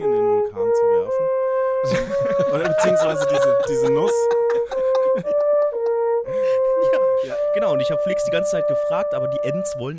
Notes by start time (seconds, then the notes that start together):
0.00 G#4
0.56 A#4
1.05 C5
2.07 C#5
2.61 D#5
3.13 C#5
3.64 A#4
4.69 C5
5.23 D5
5.72 A#4
6.24 C5
7.29 D5